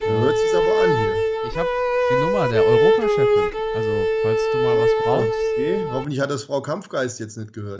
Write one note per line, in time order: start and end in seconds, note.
0.00 1.52 A4
1.54 2.52 B4
2.52 3.01 A4
3.01 3.52 G#4
3.52 6.04 A4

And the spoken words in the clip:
Ja. Hört sich's aber an hier. Ich habe die Nummer der Europachefin. Also, falls du mal was brauchst. Okay, hoffentlich hat das Frau Kampfgeist jetzt nicht gehört.